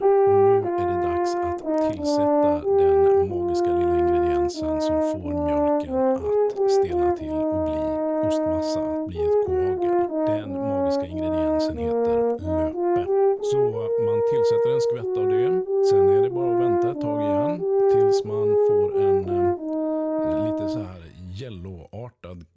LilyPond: \new Staff \with { instrumentName = "horn" } { \time 4/4 \tempo 4 = 92 g'4 f'4. dis'8 d'4 | g'4 f'2 dis'4 | d'4 c'8 gis'8 g'8 f'8 dis'4~ | dis'2 gis'8 fis'8 f'8 dis'8 |
cis'4 dis'4 ais4 dis'8 f'8 | g'8 gis'8 ais'2 fis'4 | g'4 f'4 d'4 g'4 | gis'4 g'8 f'8 dis'2 | }